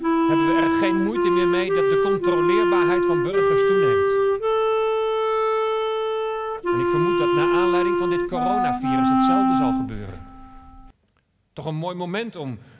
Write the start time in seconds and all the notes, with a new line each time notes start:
0.00 E4
1.11 F4
1.66 G4
2.20 F4
3.29 G4
4.39 A4
6.63 F4
8.29 B3
8.79 C4